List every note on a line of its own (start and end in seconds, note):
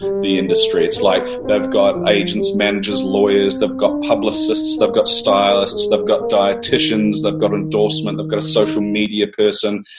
0.01 0.47 G3
0.47 0.95 A3
0.95 1.43 B3
1.44 1.92 C4
1.94 2.36 F3
2.36 2.84 G3
2.90 3.85 C4
3.85 4.30 D4
4.30 4.77 D#4
4.77 5.24 A#3
5.24 5.46 C4
5.46 5.70 A#3
5.72 6.19 G#3
6.19 6.67 A#3
6.68 8.58 D#3
8.58 9.05 D#4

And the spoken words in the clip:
the industry. It's like they've got agents, managers, lawyers, they've got publicists, they've got stylists, they've got dietitians, they've got endorsement, they've got a social media person.